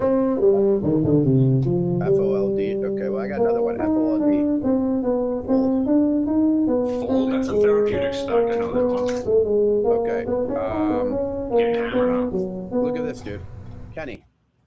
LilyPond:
\new Staff \with { instrumentName = "tuba" } { \time 4/4 \tempo 4 = 146 c'4 g4 dis8 d8 c4 | f4 g2.~ | g16 ais4 dis'4 d'4 c'8.~ | c'16 b4 c'4 d'4 dis'8.~ |
dis'16 b4 c'4 gis4 cis'8.~ | cis'16 ais4 b4~ b16 a8 gis4 | ais4 b8 cis'8 dis'8 b8 cis'4 | ais4 b4 fis4 b4 | }